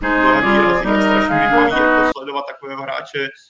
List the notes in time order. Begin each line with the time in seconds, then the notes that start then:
0.01 G#3 D#4 G#4 C5
0.41 G3 F4 D5
0.65 F3
0.81 G3 D#4 A#4 D#5
1.28 G#3 G#4 F5
1.48 A#3 D4
1.69 B3 D#4 F#4 D#5